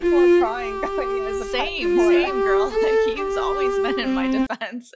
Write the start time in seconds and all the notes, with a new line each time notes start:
0.02 F4
0.44 G4
1.81 F4
2.25 G4
2.71 A4
3.16 G4
4.02 C4